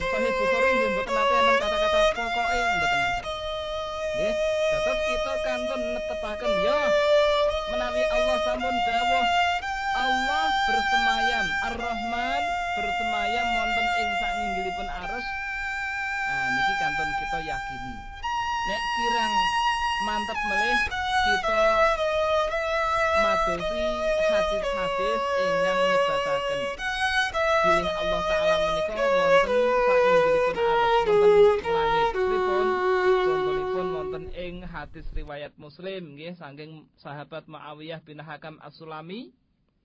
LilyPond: \new Staff \with { instrumentName = "violin" } { \time 4/4 \tempo 4 = 56 c''4 cis''8 dis''8 f''4 dis''4~ | dis''2 d''4 dis''4 | f''4 g''2 f''4~ | f''2 g''2~ |
g''4 ais''2 gis''8 fis''8 | e''8 dis''8 e''4 dis''4 cis''4~ | cis''4 fis''8 e''8 dis''4 cis''8 b'8~ | b'8 ais'8 gis'8 ais'8 fis'2 | }